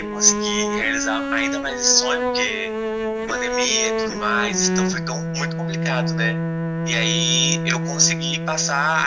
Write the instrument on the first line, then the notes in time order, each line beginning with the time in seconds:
cello
0.00 G#3
0.83 C#4
1.66 B3
2.46 A3
3.31 B3
3.68 A3
4.14 G#3
4.50 F#3
4.92 E3